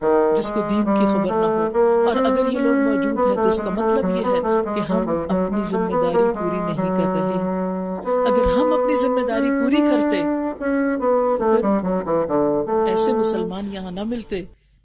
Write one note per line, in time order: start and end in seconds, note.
0.01 0.42 D#3
0.42 0.84 G#3
0.84 1.27 G3
1.28 1.70 A3
1.73 2.12 A#3
2.12 2.53 C4
2.53 3.15 C#4
3.15 3.35 B3
3.35 3.56 A3
3.56 3.78 G#3
3.78 3.99 A3
4.01 4.22 F#3
4.22 4.42 B3
4.42 4.63 A3
4.65 4.86 G#3
4.88 5.05 F#3
5.05 5.26 E3
5.29 5.50 F#3
5.50 5.71 G#3
5.71 5.90 A3
5.90 6.11 B3
6.12 6.33 A#3
6.33 6.75 G#3
6.76 8.03 F#3
8.03 9.30 B3
9.30 9.70 C#4
9.70 10.55 D4
10.59 10.99 C#4
10.99 11.38 B3
11.38 11.59 A3
11.61 11.82 G3
11.82 12.03 F#3
12.05 12.26 E3
12.27 12.65 D3
12.65 13.50 A3